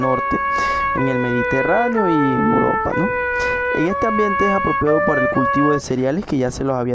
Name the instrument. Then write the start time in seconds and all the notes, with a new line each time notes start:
trumpet
0.00 C#5
0.97 B4
1.95 A4
2.91 B4
3.88 C#5
4.86 D5
5.34 C#5